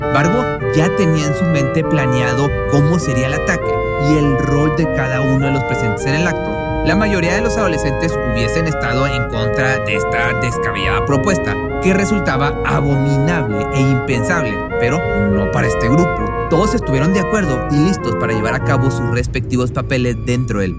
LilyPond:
<<
  \new Staff \with { instrumentName = "trumpet" } { \time 4/4 \tempo 4 = 100 fis''4 d''4 e''4 d''4~ | d''4 dis''4 f''4 d''4 | dis''4 f''4 g''2 | gis''4. dis''4 f''4 dis''8~ |
dis''8 f''4 cis''4 dis''4 f''8~ | f''8 fis''2 f''4 dis''8~ | dis''8 f''4 dis''4 f''8 cis''8 c''8 | dis''4. cis''8 c''4 ais'4 | }
  \new Staff \with { instrumentName = "horn" } { \time 4/4 d''4 b'4 cis''4 c''4 | b'4 c''2 ais'4~ | ais'8 a'8 ais'2. | c''2~ c''8 cis''4 c''8~ |
c''4. ais'4 gis'4.~ | gis'8 ais'4 gis'2~ gis'8~ | gis'8 cis''4. c''4 ais'8 a'8 | ais'4 c''8 ais'8 a'4 f'4 | }
  \new Staff \with { instrumentName = "trombone" } { \time 4/4 a'4 g'2 a'4 | g'2 f'2 | dis'4 d'4 dis'2~ | dis'4. gis'2~ gis'8~ |
gis'8 f'2 dis'4 cis'8~ | cis'4. dis'4 cis'4 dis'8~ | dis'8 ais'4. f'2 | dis'8 f'8 fis'4 c'8 cis'16 dis'16 cis'4 | }
  \new Staff \with { instrumentName = "tuba" } { \time 4/4 d4 g4 fis8 e8 d4 | g4 c'8 ais8 a4 ais4 | c'4 ais8 gis8 g8 f8 dis4 | gis2~ gis8 cis'4 gis8~ |
gis8 a4 ais4 c'4 cis'8~ | cis'8 ais4 c'4 cis'4 c'8~ | c'8 ais8 gis8 g8 a4 ais8 gis8 | fis8 f8 dis4 f4 ais,4 | }
>>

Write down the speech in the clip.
Bargo ya tenía en su mente planeado cómo sería el ataque y el rol de cada uno de los presentes en el acto. La mayoría de los adolescentes hubiesen estado en contra de esta descabellada propuesta, que resultaba abominable e impensable, pero no para este grupo. Todos estuvieron de acuerdo y listos para llevar a cabo sus respectivos papeles dentro del